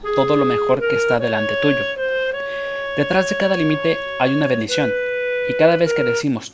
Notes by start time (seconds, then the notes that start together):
0.03 G#4
0.78 A#4
1.19 C#5
1.97 C5
2.32 C#5
4.68 B4
5.84 A#4